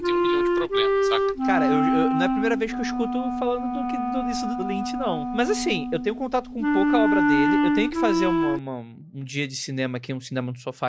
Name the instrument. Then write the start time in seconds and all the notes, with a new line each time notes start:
clarinet
0.00 F4
0.69 G4
1.35 C4
2.64 B3
6.60 D4
7.92 E4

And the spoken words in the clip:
tem um milhão de problemas, saca? Cara, eu, eu, não é a primeira vez que eu escuto falando do que do, isso do Lynch, não. Mas assim, eu tenho contato com pouca obra dele. Eu tenho que fazer uma, uma, um dia de cinema aqui, um cinema no sofá